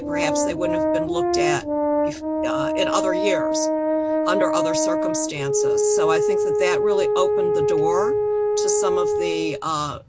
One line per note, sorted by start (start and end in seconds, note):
0.00 0.53 D4
0.53 1.06 D#4
1.06 1.60 F4
1.60 2.12 D4
2.12 5.34 D#4
5.35 9.64 G#4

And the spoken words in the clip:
perhaps they wouldn't have been looked at uh, in other years under other circumstances. So I think that that really opened the door to some of the uh,